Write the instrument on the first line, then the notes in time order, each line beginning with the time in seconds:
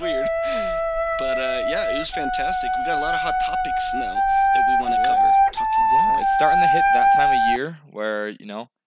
flute
0.00 E5
2.10 F#5
4.13 G5
4.83 F#5
5.15 G5
5.55 A5
6.20 G5